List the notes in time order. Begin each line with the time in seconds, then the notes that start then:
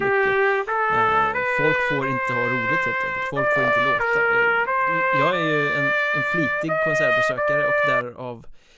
0.00 G4
0.67 A4
1.34 B4
2.01 C5
3.35 D5
3.99 A#4
4.66 C5
5.32 D5
6.68 D#5
7.36 D5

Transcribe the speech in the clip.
mycket eh, Folk får inte ha roligt helt enkelt, folk får inte låta. Eh, Jag är ju en, en flitig konsertbesökare och därav